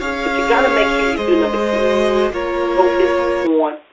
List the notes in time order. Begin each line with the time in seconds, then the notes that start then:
0.00 C#4 G#4 C#5 F5
1.16 G#3 C5 D#5
1.75 F#4
2.31 A#3 F4 A#4 C#5